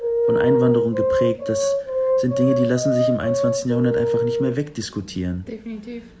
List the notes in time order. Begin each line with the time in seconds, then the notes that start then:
0.00 A#4
0.91 C5
1.38 C#5
1.85 C5
2.28 C#5
2.74 D#5
3.19 C#5
3.68 A#4